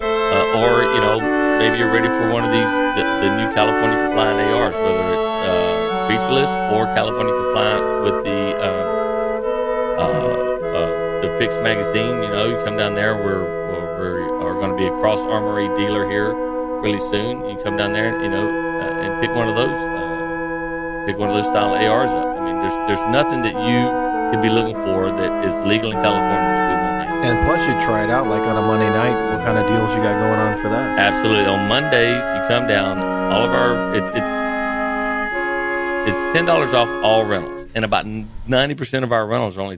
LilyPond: <<
  \new Staff \with { instrumentName = "flute" } { \time 4/4 \tempo 4 = 51 e''4 fis''4 g''4 fis''4 | e''4 fis''4 dis''4 e''4 | dis''4 e''2. | fis''2. gis''4~ |
gis''2 fis''4 gis''4 | fis''4 e''4 fis''4 gis''4 | fis''2 gis''4 e''4 | dis''2 cis''2 | }
  \new Staff \with { instrumentName = "oboe" } { \time 4/4 c''8 b'8 a'4 b'4 a'8 b'8 | cis''2 b'2~ | b'1~ | b'1~ |
b'1~ | b'2 a'4 gis'4 | cis''4 b'8 a'8 gis'2 | ais'4 gis'2. | }
  \new Staff \with { instrumentName = "clarinet" } { \time 4/4 a'8 g'8 fis'8 e'8 d'8 e'8 fis'8 g'8 | a'2 fis'4 gis'4 | a'8 fis'8 gis'2. | dis'2. e'4~ |
e'2 dis'4 e'4 | dis'4 e'4 dis'4 e'4~ | e'4 dis'2 cis'4~ | cis'4 c'4 f'2 | }
  \new Staff \with { instrumentName = "bassoon" } { \time 4/4 a4 d'8 c'8 b8 cis'8 d'4 | a4 fis4 b8 a8 gis8 a8 | b4 e2. | b2. e4~ |
e2 b4 e'4 | b8 a8 gis4 fis4 e4 | a4 b4 c'4 cis'4 | fis4 gis4 cis2 | }
>>